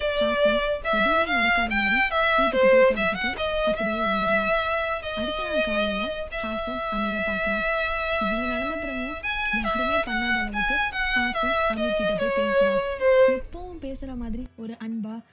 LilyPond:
\new Staff \with { instrumentName = "violin" } { \time 4/4 \tempo 4 = 143 d''2 e''4 f''4 | g''4 e''4 c''4 e''8 fis''8 | dis''4 e''2. | dis''2. e''4~ |
e''1~ | e''2 gis''4 e''4 | fis''4 gis''4 fis''4 e''4 | dis''4 cis''2 c''4 | }